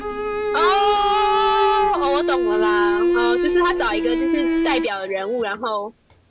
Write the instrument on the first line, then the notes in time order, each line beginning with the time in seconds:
viola
0.00 G#4
0.99 G4
1.94 F4
3.90 E4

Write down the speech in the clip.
哦哦，我懂了啦。哦，就是他找一个就是代表的人物，然后